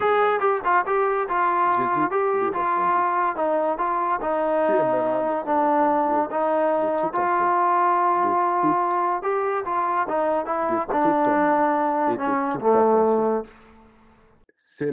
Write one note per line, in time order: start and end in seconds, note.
0.00 0.40 G#4
0.40 0.61 G4
0.64 0.85 F4
0.86 1.28 G4
1.28 2.11 F4
2.11 2.53 G4
2.53 3.36 F4
3.36 3.78 D#4
3.78 4.20 F4
4.21 5.45 D#4
5.45 6.29 D4
6.30 7.13 D#4
7.13 9.22 F4
9.22 9.64 G4
9.65 10.07 F4
10.08 10.45 D#4
10.45 10.87 E4
10.91 12.17 D4
12.17 12.59 C#4
12.60 13.44 A3